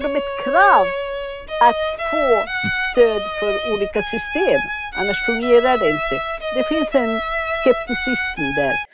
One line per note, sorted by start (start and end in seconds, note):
0.00 1.46 C#5
1.48 1.97 D#5
1.98 2.46 E5
2.46 2.94 F#5
2.94 3.92 D#5
3.94 4.92 G#5
4.92 5.41 F#5
5.41 6.40 E5
6.40 6.89 D#5
6.91 7.86 E5
7.86 8.36 F#5
8.36 8.85 G#5